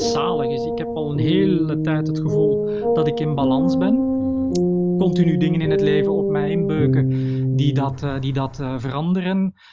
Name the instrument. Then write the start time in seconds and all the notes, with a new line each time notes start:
tuba
0.00 A#3
1.15 D#3
2.26 G#3
2.81 A#3
3.40 C4
4.50 F3
5.63 G3
6.78 C3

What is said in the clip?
zalig is. Ik heb al een hele tijd het gevoel dat ik in balans ben. Mhm. Continu dingen in het leven op mij inbeuken die dat, eh, die dat eh, veranderen.